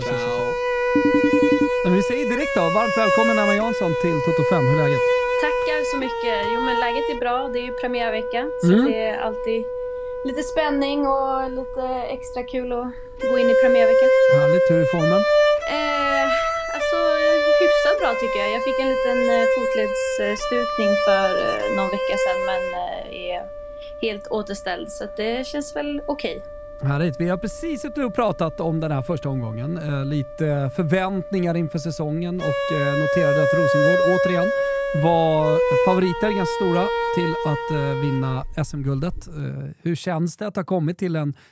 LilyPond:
\new Staff \with { instrumentName = "violin" } { \time 4/4 \tempo 4 = 50 b'2 cis''4 b'4~ | b'4 ais'4 b'2~ | b'2. c''4~ | c''8 d''8 e''4 d''4 c''4~ |
c''4 d''4 c''4 d''4~ | d''1~ | d''2. cis''4~ | cis''4. b'8 ais'2 | }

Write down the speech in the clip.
Ciao. Vi säger direkt då, varmt välkommen Emma Jansson till Toto 5. Hur är läget? Tackar så mycket. Jo men läget är bra. Det är premiärvecka. Så mm. det är alltid lite spänning och lite extra kul att gå in i premiärvecka. Härligt. Hur är formen? Eh, alltså hyfsat bra tycker jag. Jag fick en liten eh, fotledsstukning för eh, någon vecka sedan men eh, är helt återställd. Så det känns väl okej. Okay. Härligt. Vi har precis suttit och pratat om den här första omgången. Eh, lite förväntningar inför säsongen och eh, noterade att Rosengård återigen var eh, favoriter, ganska stora, till att eh, vinna SM-guldet. Eh, hur känns det att ha kommit till en